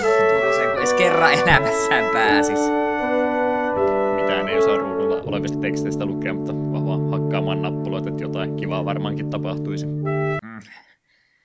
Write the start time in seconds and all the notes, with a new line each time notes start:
0.00 A3 A4 C#5 E5
0.41 G4
0.75 B3 F#4 B4 D5
1.50 C#4 E4 A4 E5
2.26 D4 F#5
2.99 B3 B4
3.75 G3 E5
4.47 A3 C#4 A4
4.86 D5
5.22 D3 A3 F#4
10.01 G4 E5